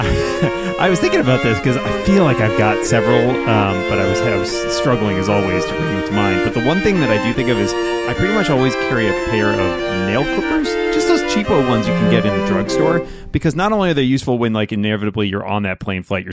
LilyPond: <<
  \new Staff \with { instrumentName = "violin" } { \time 4/4 \tempo 4 = 147 cis''2 dis''4 f''4 | dis''4 cis''2 c''4 | ais'4 f''2 d''4 | dis''2. f''4 |
g''4 a''4 ais''2 | f''4 g''4 a''2 | g''2 f''2 | dis''4 d''2 c''4 | }
  \new Staff \with { instrumentName = "violin" } { \time 4/4 gis'4 ais'8 cis''4 c''8 cis''4 | c''2 ais'4 a'4 | f'4 c''2 ais'4~ | ais'1~ |
ais'4 c''4 d''2~ | d''4 c''2 d''4~ | d''4 c''8 ais'8 a'4. b'8 | c''2 b'4 g'4 | }
  \new Staff \with { instrumentName = "viola" } { \time 4/4 f'2 gis'2~ | gis'8 g'8 f'2~ f'8 dis'8 | cis'4 f'2. | g'2. f'4 |
dis'2 f'2 | ais'8. gis'16 g'4 f'2~ | f'4 e'4 f'2 | g'4 gis'4 g'8 f'8 e'4 | }
  \new Staff \with { instrumentName = "cello" } { \time 4/4 cis'8 c'8 ais4 gis4 cis'4 | gis4 ais8 c'8 cis'8 dis'8 f'4 | ais4 a2 ais4 | dis2 dis'4 d'4 |
dis'4 c'4 ais2 | d'4 e'4 f'8 e'8 d'8 c'8 | ais4 c'8 d'8 dis'4 d'4 | c'4 f4 g4 c4 | }
>>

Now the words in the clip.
I was thinking about this because I feel like I've got several, um, but I was I was struggling as always to bring them to mind. But the one thing that I do think of is I pretty much always carry a pair of nail clippers, just those cheapo ones you can get in the drugstore, because not only are they useful when like inevitably you're on that plane flight, you're